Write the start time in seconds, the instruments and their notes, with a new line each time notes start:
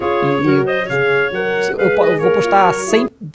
0.00 tuba C#4, horn F4, clarinet G#4, trumpet C#5
0.43 tuba F#3, horn F#4, clarinet A#4
0.66 clarinet C5, trumpet D#5
0.85 tuba C#3, horn G#4, clarinet C#5, trumpet F5
1.30 tuba F#3, horn A#4, trumpet F#5
1.75 tuba G#3, horn G#4, clarinet B4, trumpet F5
2.01 trumpet D#5
2.18 tuba A#3, clarinet A#4, trumpet C#5
2.43 horn F4
2.61 tuba F#3, horn F#4
2.87 horn E4, clarinet G#4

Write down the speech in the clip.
E, e eu, po- eu vou postar 100,